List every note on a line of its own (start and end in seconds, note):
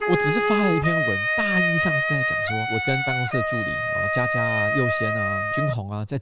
0.00 0.83 G#4
0.83 2.47 D#5
2.47 3.29 F#5
3.31 5.73 D#5